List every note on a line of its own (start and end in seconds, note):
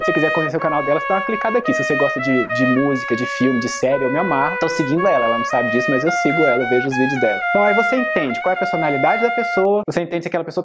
0.00 0.54 D#5
0.58 1.64 C#5
1.64 2.18 D#5
2.18 2.46 E5
2.48 2.76 D#5
2.76 3.86 C#5
3.90 4.96 B4
4.96 5.49 C#5
5.49 6.04 D#5
6.06 6.59 F5
6.59 6.87 F#5
6.91 7.16 G#5
7.16 7.42 F#5
7.42 7.97 F5
7.97 8.24 D#5
8.28 8.41 F5
8.41 8.55 F#5
8.55 9.65 F5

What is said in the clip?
Se você quiser conhecer o canal dela, você dá uma clicada aqui. Se você gosta de, de música, de filme, de série, eu me amarro. Tô seguindo ela, ela não sabe disso, mas eu sigo ela, vejo os vídeos dela. Então aí você entende qual é a personalidade da pessoa, você entende se aquela pessoa